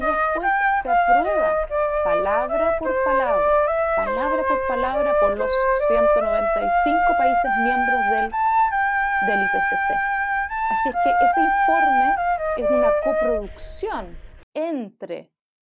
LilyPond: \new Staff \with { instrumentName = "flute" } { \time 4/4 \tempo 4 = 143 dis''4 g''4 f''4 dis''4 | d''2 e''8. c''4 d''16~ | d''8. e''4 c''2 d''16~ | d''8. c''4 d''4 e''4 f''16~ |
f''4.~ f''16 g''2 a''16~ | a''8. g''2.~ g''16~ | g''4 a''4 f''4 g''4~ | g''4 f''8 dis''8 d''4 dis''4 | }